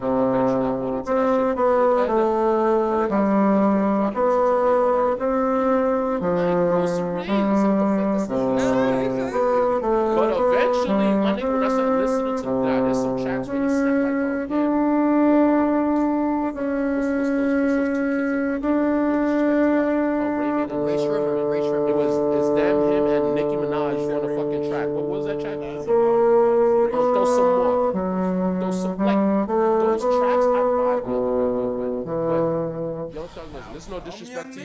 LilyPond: \new Staff \with { instrumentName = "bassoon" } { \time 4/4 \tempo 4 = 58 c4 c'8 b8 a4 g4 | b4 c'4 f4 g4 | c4 b8 a8 b8 g8 c'4 | c4 cis'4 d'2 |
cis'2 d'2 | d1~ | d4 ais4 b4 fis4 | g8 a8 b4 b,4 e4 | }